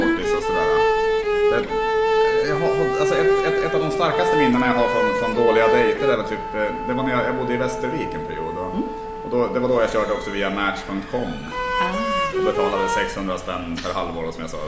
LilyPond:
\new Staff \with { instrumentName = "violin" } { \time 4/4 \tempo 4 = 146 e'8 gis'8 a'2 gis'4 | a'2 g'2~ | g'2 a'4 b'4~ | b'4 a'4. gis'8 a'4~ |
a'1~ | a'1~ | a'1 | b'4 cis''4 fis'8 gis'8 ais'4 | }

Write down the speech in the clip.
kortis och sådär. Det, jag har, alltså ett, ett, ett av de starkaste minnena jag har från, från dåliga dejter är typ, eh, det var när jag, jag bodde i Västervik en period. Och, och då, det var då jag körde också via Match.com Ah. och betalade 600 spänn per halvår som jag sa.